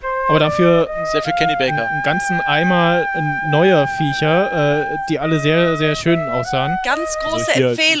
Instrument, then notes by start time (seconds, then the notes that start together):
flute
0.02 C5
0.41 D5
0.84 D#5
1.24 F5
1.66 G5
5.20 D#5
6.05 E5
6.44 F#5
6.88 D#5